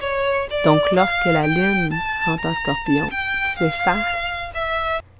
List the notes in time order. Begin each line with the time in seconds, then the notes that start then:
0.00 C#5
0.50 D5
0.96 F5
1.42 G5
1.90 A5
2.37 A#5
2.85 A5
3.11 G5
3.56 F5
4.54 E5